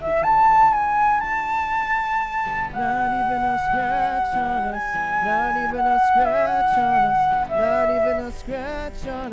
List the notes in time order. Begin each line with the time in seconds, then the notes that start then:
0.00 E5
0.23 A5
0.72 G#5
1.20 A5
2.73 F#5
4.72 G#5
5.75 F#5
6.24 E5
6.46 F#5
7.48 E5